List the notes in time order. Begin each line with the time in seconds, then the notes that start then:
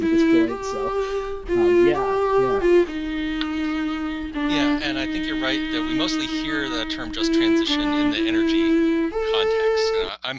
0.02 E4
0.48 G4
1.48 F4
1.94 G4
2.61 F4
2.87 D#4
4.34 D4
4.80 D#4
7.18 E4
7.67 D4
8.16 E4
9.11 A4